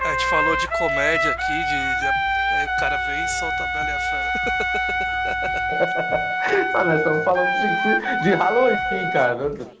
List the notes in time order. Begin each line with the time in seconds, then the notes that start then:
0.00 C5
0.70 E5
1.38 F#5
2.01 G5
2.66 F#5
7.34 G5
8.04 F#5